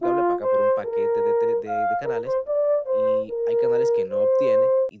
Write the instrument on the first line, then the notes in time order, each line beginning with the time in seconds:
horn
0.01 F4
0.41 C5
0.84 A#4
1.65 F5
2.04 A#4
2.25 C5
2.46 D5
2.85 C5
3.29 A#4
4.09 C5